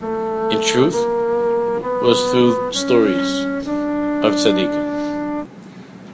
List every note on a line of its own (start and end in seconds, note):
0.01 0.91 A3
0.91 1.81 A#3
1.81 2.72 B3
2.73 3.64 C#4
3.64 5.45 D4